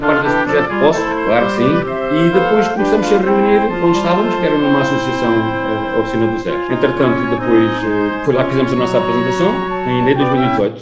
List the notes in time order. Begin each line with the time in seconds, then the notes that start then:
0.00 D3 D4 F4 A4
0.22 E3 G4
0.45 F3 A4 D5
0.67 G3 F4 G#4
0.91 A3 E4 A4 C5
1.16 C5
1.36 G3 G4 D5
1.61 B4
1.83 C4 C5 E5
2.31 B3 A4 F5
2.54 A3
2.75 D4 G4 B4 G5
3.00 F4 F5
3.20 C4 E4 C5 G5
3.68 F3 F4 A5
3.92 G3
4.15 A3
4.37 F3
4.60 C4 E4 G5
6.45 F4 G#5
6.67 D#4
6.95 C#4 C#5
7.35 C4 D#4 D#5
7.81 G#3 C5
8.30 C#4 F4 C#5
8.75 F#3 F#4 A#5
9.69 A5
10.15 B3 D5 G5
10.36 C#4 E4 E5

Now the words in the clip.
parte desse projeto, posso? Claro que sim. E depois começamos a reunir onde estávamos, que era numa associação, a Oficina do Zero. Entretanto, depois uh, foi lá que fizemos a nossa apresentação, ainda em 2018.